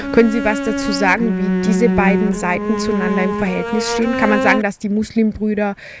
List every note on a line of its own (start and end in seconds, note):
0.00 1.15 C#4
1.19 2.32 F#3
2.32 3.46 G#3
3.46 4.03 A#3
4.03 4.60 C4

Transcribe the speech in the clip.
Können Sie was dazu sagen, wie diese beiden Seiten zueinander im Verhältnis stehen? Kann man sagen, dass die Muslimbrüder